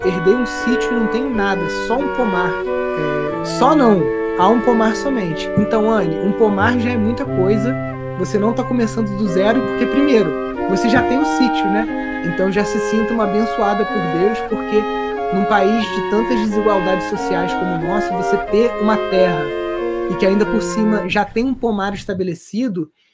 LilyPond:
<<
  \new Staff \with { instrumentName = "flute" } { \time 4/4 \tempo 4 = 91 b'2. cis''4 | d''4~ d''16 e''16 d''8 cis''2 | d''4 b'2 e''4 | c''2 dis''2 |
f''4 g''4 gis''2 | f''4 fis''4 gis''4 f''4 | ais''4 gis''4 fis''4 f''4 | dis''4 f''8 dis''8 cis''4 c''4 | }
  \new Staff \with { instrumentName = "oboe" } { \time 4/4 fis'2 b'4 ais'4 | b'4 a'8 gis'8 a'2~ | a'4 g'2.~ | g'2 c''2 |
ais'2 gis'4 c''4 | cis''2 dis''4 cis''4~ | cis''4 c''4 ais'4 gis'8 ais'8 | c''2~ c''8 ais'4 a'8 | }
  \new Staff \with { instrumentName = "viola" } { \time 4/4 d'2. fis'4~ | fis'4 e'2. | d'2. c'4~ | c'2 g'2 |
f'4 dis'2 gis'4~ | gis'4 ais'4 gis'2 | fis'8 f'8 dis'4 cis'8 dis'8 f'8 g'8 | gis'8 fis'8 f'2. | }
  \new Staff \with { instrumentName = "tuba" } { \time 4/4 b4 a4 g4 fis4 | b4 e4 a4 g4 | fis4 g4 g,4 c4~ | c2 c'2 |
d'4 dis'4 c'4 gis4 | cis'4 c'8 ais8 c'4 cis'4 | fis4 gis4 ais8 c'8 cis'4 | gis4 a4 ais4 f4 | }
>>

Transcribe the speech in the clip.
Herdei um sítio e não tenho nada, só um pomar. É, só não, há um pomar somente. Então, Anne, um pomar já é muita coisa. Você não está começando do zero, porque, primeiro, você já tem um sítio, né? Então já se sinta uma abençoada por Deus, porque num país de tantas desigualdades sociais como o nosso, você ter uma terra e que ainda por cima já tem um pomar estabelecido,